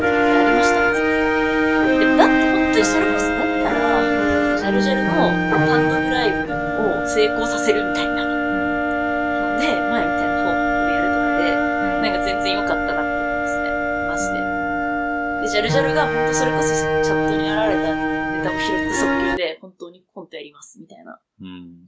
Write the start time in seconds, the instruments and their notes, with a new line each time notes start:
0.00 double bass D4, cello F4, clarinet A#4 F5
0.91 double bass D#4, cello D#4, clarinet G5
1.84 double bass C4, clarinet C5
2.77 double bass G#3, clarinet F5
3.68 double bass A#3, cello D4, clarinet A#4
4.17 double bass G#3
4.59 double bass G3, cello D#4, clarinet G5
5.05 double bass F3
5.55 double bass D#3
6.46 double bass A#3, cello D4, clarinet F5
15.68 double bass D#3, cello D#4, clarinet G5
18.45 double bass D#4, clarinet A#5
18.92 double bass C#4, cello F4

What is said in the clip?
いや、ありましたね、絶対。でも、だって、本当にそれこそ、だったうら、ん。ジャルジャルの単独ライブを成功させるみたいなうん。ので、前みたいなフォーマットでやるとかで、うん。なんか全然良かったなって思いますね。マジで。うんで、ジャルジャルが本当それこそそこのチャットに現れたネタを拾って即興で本当にコントやりますみたいなうん。